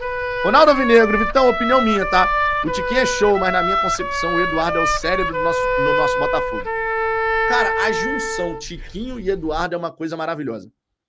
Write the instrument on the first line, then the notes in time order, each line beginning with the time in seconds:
oboe
0.00 B4
0.65 C#5
0.98 D5
1.35 E5
1.99 D5
2.66 B4
3.34 E5
3.98 C#5
4.65 D5
5.02 C#5
5.32 B4
6.64 A4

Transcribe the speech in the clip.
Ronaldo Vinegro, Vitão, opinião minha, tá? O Tiquinho é show, mas na minha concepção, o Eduardo é o cérebro do nosso, do nosso Botafogo. Cara, a junção Tiquinho e Eduardo é uma coisa maravilhosa